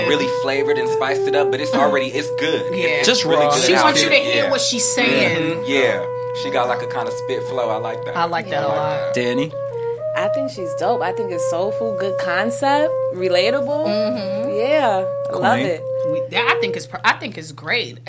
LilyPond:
\new Staff \with { instrumentName = "horn" } { \time 4/4 \tempo 4 = 114 b'4 a'4 g'4 c''4 | b'2. cis''4~ | cis''4 b'2.~ | b'1 |
cis''4. b'8 cis''8 ais'8 dis''4 | cis''8 b'8 ais'8 c''8 cis''2 | c''4 cis''4 dis''4 cis''4~ | cis''2 c''4 ais'4 | }